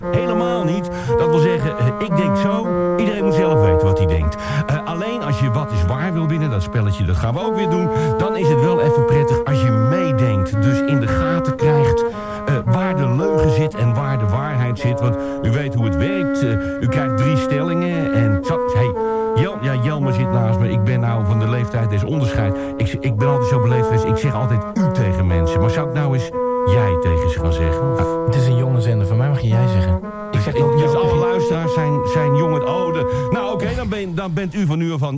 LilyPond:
\new Staff \with { instrumentName = "bassoon" } { \time 4/4 \tempo 4 = 57 f4 ais8 gis8 g8 f8 dis4 | gis2. a4 | ais4 c'4 cis'8 c'8 ais8 gis8 | fis8 dis8 gis4 cis4 cis'4 |
c'4 cis'8 b8 a8 gis8 fis4 | gis4 cis4 b8 a8 gis8 fis8 | e4 b4 e2 | fis8 gis8 ais4 b2 | }